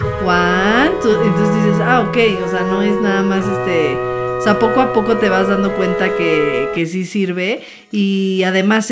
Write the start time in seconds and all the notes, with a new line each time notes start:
0.00 G#3 G#4 B4 D#5
0.56 F#3
1.13 E3 C#5
2.27 F#3 F#4 A#4
3.39 B2 B4 D#5
4.52 B3
5.07 A#3
5.64 G#3 G#4 E5